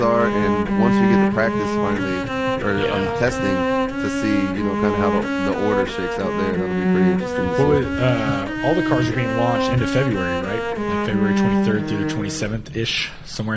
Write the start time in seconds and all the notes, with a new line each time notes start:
0.00 G#3
0.68 G3
1.31 G#3
1.98 C#4
2.27 C4
2.61 A#3
3.29 C4
3.89 C#4
4.57 G#3
5.22 C#4
5.53 B3
5.88 A#3
6.21 G#3
6.56 F#3
7.19 B3
7.82 C#4
8.46 D#4
9.14 C4
9.78 C#4
10.14 C4
10.44 A#3
10.76 G#3
11.10 G3
11.75 D#3